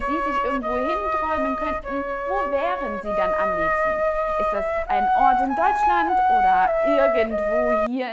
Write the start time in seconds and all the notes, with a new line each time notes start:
0.00 C#5
0.61 D#5
1.83 C#5
3.03 D#5
4.54 E5
4.86 F#5
5.48 G#5
6.08 F#5
6.67 E5
7.29 D#5